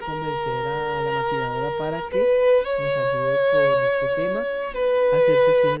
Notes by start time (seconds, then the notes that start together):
0.00 A#4
2.11 B4
2.64 C#5
4.74 B4